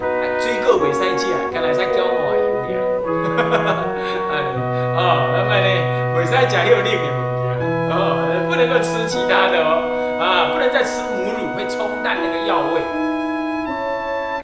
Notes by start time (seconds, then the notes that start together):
0.00 B3 D#4 F#4 B4
0.75 A#3 C#4 C#5
1.50 B3 D#5
1.88 A#3
2.25 G#3 B4
2.66 F#3
3.03 E3 G#4 C#5
3.79 F#3 F#4 A#4
4.55 B2 B4 D#5
7.59 E3 E4 G#5
9.10 B3 D#4 F#5
12.14 E4 G#5
12.90 D#4
13.65 C#4 C#5 A5